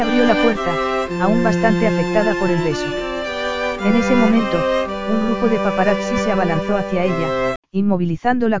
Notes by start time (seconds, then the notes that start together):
0.00 B3 D4 D5 G5
0.54 C4 G4 C5 E5
1.06 F3 F4 A5
2.18 F4
2.45 E4
2.70 D4 D5
3.00 C4
3.23 B3 G4 G5
3.78 G3 B4 F5
4.33 C4 C5 D#5
4.85 G3 B4 D5
7.01 C3 C5 E5